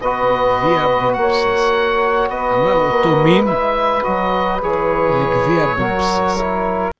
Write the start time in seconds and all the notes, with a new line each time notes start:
0.00 B3 F#4 B4 D#5
1.13 A#3 F#5
1.19 C#5
2.28 B3 B4 D#5
2.90 A#3
3.44 G#3 E4 E5
4.02 F#3 F#4 D#5
4.61 E3 G#4 C#5
5.76 F#3 F#4 A#4
6.37 E4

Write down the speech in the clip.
לגביע בן בסיסה. אמר אותו מין לגביע בן בסיסה.